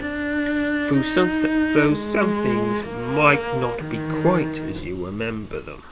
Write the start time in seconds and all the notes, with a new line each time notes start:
0.00 D4
0.93 D#4
1.88 G#3
2.83 A#3
3.80 D#3